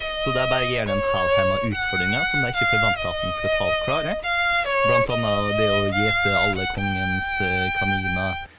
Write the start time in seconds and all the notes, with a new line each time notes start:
0.00 D#5
0.86 C#5
1.71 F#5
2.53 F5
2.95 D#5
4.23 F5
4.64 C#5
5.09 D#5
5.91 F5
6.55 F#5
6.77 G5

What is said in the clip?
Så der bare gir det en halvhemma utfordringer som de ikke forventer at han skal ta og klare. Blant annet det å gjete alle kongens eh, kaniner.